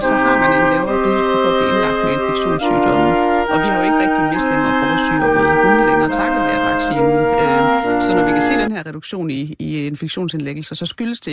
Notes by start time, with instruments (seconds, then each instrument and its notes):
0.00 bassoon C3, clarinet D#4, oboe G4, flute C5
0.85 bassoon C4, clarinet G4, oboe C5, flute D#5
1.71 clarinet G#4
2.16 clarinet G4
2.58 bassoon D4, clarinet F4, oboe A#4, flute F5
3.47 clarinet D#4, bassoon D#4, flute G5
4.32 bassoon C4, oboe C5, flute G#5
5.19 bassoon A#3, oboe G4, flute G5
6.07 bassoon G#3, oboe C5, flute F5
6.94 bassoon A#3, oboe A#4
7.40 clarinet C4
7.82 bassoon A#2, clarinet D4
8.25 oboe G#4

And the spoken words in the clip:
så har man en lavere risiko for at blive indlagt med infektionssygdomme. Og vi har jo ikke rigtig mæslinger, forsyre og røde hunde længere, takket være vaccinen. Øhm, så når vi kan se den her reduktion i, i infektionsindlæggelser, så skyldes det